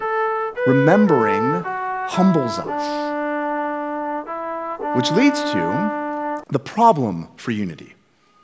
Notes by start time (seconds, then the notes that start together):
0.00 A4
0.56 B4
1.07 A4
1.64 F#4
2.12 E4
2.67 D4
4.26 E4
4.82 D4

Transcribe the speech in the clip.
remembering humbles us, which leads to the problem for unity.